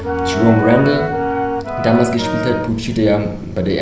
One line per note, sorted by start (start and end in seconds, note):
0.00 0.55 A#3
0.00 0.54 C#4
0.00 0.30 F#5
0.06 1.64 F#4
0.31 0.57 E5
0.54 1.08 B3
0.54 1.09 B3
0.54 0.82 D#5
0.82 1.08 E5
1.08 1.64 A#3
1.08 1.63 C#4
1.08 1.61 F#5
1.63 2.16 G#3
1.63 2.16 B3
1.63 2.17 B4
1.63 2.16 E5
2.16 2.69 F#3
2.16 2.71 D#4
2.16 2.71 A#4
2.16 2.70 D#5